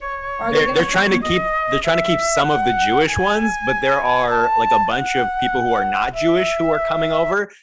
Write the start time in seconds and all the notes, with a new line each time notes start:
0.00 C#5
1.21 D#5
1.84 E5
2.41 F#5
3.06 G#5
4.29 A5
4.89 F#5
6.13 E5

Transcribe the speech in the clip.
Are they're, gonna they're trying to keep they're trying to keep some of the Jewish ones, but there are like a bunch of people who are not Jewish who are coming over,